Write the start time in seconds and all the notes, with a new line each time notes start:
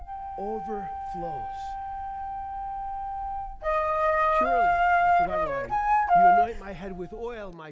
0.00 G5
3.62 D#5
4.44 F5
5.28 D#5
5.46 C#5
5.69 G#5
6.08 F5